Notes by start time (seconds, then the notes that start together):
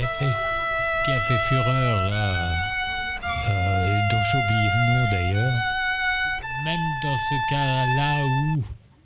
0.02 E5
2.11 F#5
3.21 F5
5.33 F#5
6.42 A5